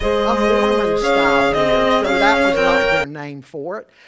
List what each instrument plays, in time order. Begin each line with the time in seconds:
0.00 cello G#3, clarinet G#4, horn C5, violin D#5
1.01 cello C#4, horn C#5, violin F5
1.52 cello C4, horn D#5, violin D#5
2.03 cello C#4, horn C#5, violin F5
2.53 cello C4, clarinet A#4, violin G5
2.81 cello A#3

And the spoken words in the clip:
a Mormon style marriage, though that was not their name for it.